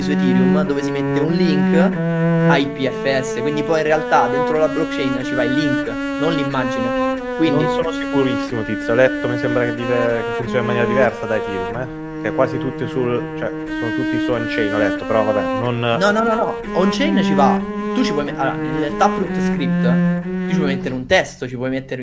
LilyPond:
\new Staff \with { instrumentName = "cello" } { \time 4/4 \tempo 4 = 92 fis4 cis4 fis4 e4 | a2 b4 cis'4 | d'4 cis'4 c'4 b4 | cis'4 d'2 c'8 ais8 |
gis4 ais4 dis2~ | dis4 dis'4 d'4 c'4 | ais4. gis8 g4 gis4 | dis4 gis8 fis8 f4 fis4 | }